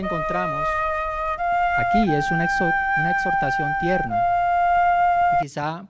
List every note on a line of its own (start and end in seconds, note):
0.01 1.37 D#5
1.37 2.05 F5
2.06 4.09 G5
4.09 5.43 F5